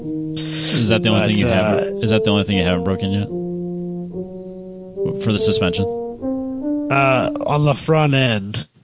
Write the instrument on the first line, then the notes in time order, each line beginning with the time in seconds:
tuba
0.00 D#3
0.85 F3
1.68 G3
2.04 A3
2.51 A#3
3.28 F3
4.13 F#3
4.95 G3
5.37 A3
5.76 A#3
6.21 C4
6.61 D4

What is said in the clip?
Is that the only But, thing you uh, haven't? Is that the only thing you haven't broken yet? For the suspension. uh, on the front end.